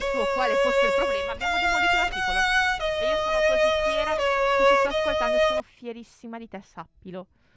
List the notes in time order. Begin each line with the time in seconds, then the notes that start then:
0.00 C#5
1.40 F5
2.12 F#5
2.79 D#5
4.18 C#5
4.90 D#5